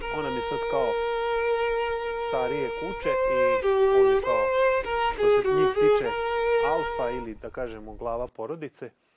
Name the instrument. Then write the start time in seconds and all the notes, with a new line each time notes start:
violin
0.00 A#4
3.02 C5
3.62 G4
4.22 C5
4.84 A#4
5.18 G#4
5.44 F#4
5.74 G#4
6.04 A#4